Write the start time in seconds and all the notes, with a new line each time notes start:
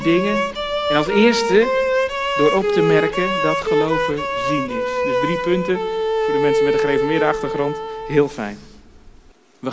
0.00 C#5
0.55 D5
1.06 A#4
1.60 C5
2.08 C#5
2.60 G#4
3.12 C#5
3.64 A4
3.87 B4
4.17 C#5
4.68 B4
5.72 A4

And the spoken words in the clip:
dingen. En als eerste door op te merken dat geloven zien is. Dus drie punten voor de mensen met een gereformeerde achtergrond. Heel fijn. We